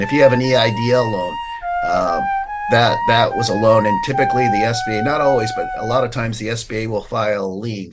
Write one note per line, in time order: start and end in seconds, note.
0.00 0.41 A5
0.42 1.61 A#5
1.61 2.02 F5
2.04 2.45 G5
2.46 2.86 G#5
2.86 3.27 A#5
3.30 3.47 G5
3.47 3.67 G#5
3.68 4.09 A#5
4.12 4.70 G5
4.70 6.12 F#5